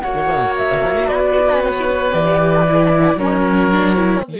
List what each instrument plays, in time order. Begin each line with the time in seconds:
0.00 cello A#3, viola F#4, oboe C#5, flute F#5
0.56 flute E5
1.07 cello B3, oboe B4, flute D5
1.61 flute C#5
2.11 cello E3, viola G4, flute D5
2.68 viola E4
3.15 cello F#3, viola C#4, oboe A#4, flute C#5
3.71 viola D4
3.96 viola E4